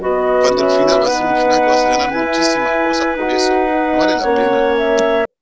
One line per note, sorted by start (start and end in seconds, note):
0.00 2.12 B3
0.00 0.54 B3
0.00 1.05 F#4
0.00 0.53 D#5
0.54 1.04 C#4
0.54 1.05 E5
1.04 2.09 D#4
1.04 4.21 B4
1.04 2.10 F#5
2.10 3.16 E4
2.10 3.15 G#5
3.16 4.21 D#4
3.16 3.70 F#4
3.16 4.76 F#5
3.70 4.22 D#4
4.21 5.25 A#3
4.21 5.25 C#4
4.21 5.25 C#5
4.77 5.25 E5